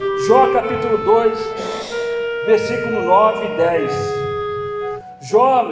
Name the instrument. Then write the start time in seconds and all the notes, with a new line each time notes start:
clarinet
0.00 G4
0.60 A4
1.89 A#4
3.73 G#4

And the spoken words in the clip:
Jó capítulo 2, versículo 9 e 10. Jó,